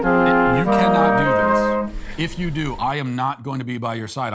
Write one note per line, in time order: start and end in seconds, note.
0.00 0.63 F3
0.00 0.62 C4
0.00 0.64 F4
0.00 0.64 G#4
0.62 1.25 G3
0.62 1.24 A#3
0.62 1.91 D#4
0.62 1.24 A#4
1.24 1.89 G#3
1.24 1.91 G#3
1.24 1.86 C5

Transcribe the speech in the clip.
you cannot do this. If you do, I am not going to be by your side.